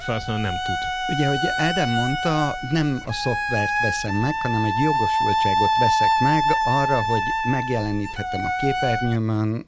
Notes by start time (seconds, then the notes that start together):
0.00 F#5
3.08 G#5
4.08 A5
8.15 F#5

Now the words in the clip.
felhasználó nem tud. Ugye, hogy Ádám mondta, nem a szoftvert veszem meg, hanem egy jogosultságot veszek meg arra, hogy megjeleníthetem a képernyőmön